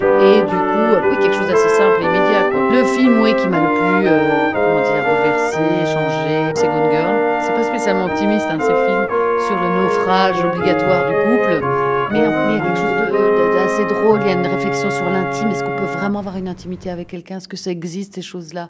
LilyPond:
<<
  \new Staff \with { instrumentName = "trumpet" } { \time 4/4 \tempo 4 = 119 g'4 a'4 b'4 c''4 | d''4 e''2 f''4 | g''4 f''2 g''4~ | g''4 f''2. |
g''4 f''4 cis''2~ | cis''4 f''4 dis''4 cis''4 | fis''4 f''4 dis''2 | f''1 | }
  \new Staff \with { instrumentName = "horn" } { \time 4/4 d'2 g'4 a'4 | g'2 c''4 ais'4~ | ais'4 c''4 ais'2~ | ais'1~ |
ais'4 c''4 ais'2~ | ais'8 c''8 cis''4. c''8 gis'4 | dis''4 gis'2.~ | gis'1 | }
  \new Staff \with { instrumentName = "trombone" } { \time 4/4 b4 d'2 e'4 | d'4 c'4 g'4 f'4 | dis'8 d'8 dis'4 d'4 dis'4~ | dis'4 d'2. |
dis'4 c'4 f'2 | fis'4 gis'2 f'4 | ais8 c'8 cis'4 c'2 | cis'1 | }
  \new Staff \with { instrumentName = "tuba" } { \time 4/4 g4 fis4 g4 a4 | b4 c'2 d'4 | dis'4 gis4 ais4 dis4~ | dis4 ais2. |
dis'4 a4 ais4. gis8 | fis8 f8 dis8 cis8 gis4 cis4 | dis4 f8 fis8 gis2 | cis1 | }
>>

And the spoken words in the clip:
Et du coup, oui, quelque chose d'assez simple et immédiat. Quoi. Le film, oui, qui m'a le plus, euh, comment dire, bouleversé, changé, c'est Gone Girl. C'est pas spécialement optimiste, hein, ces films sur le naufrage obligatoire du couple. Mais il y a quelque chose d'assez drôle, il y a une réflexion sur l'intime. Est-ce qu'on peut vraiment avoir une intimité avec quelqu'un Est-ce que ça existe, ces choses-là?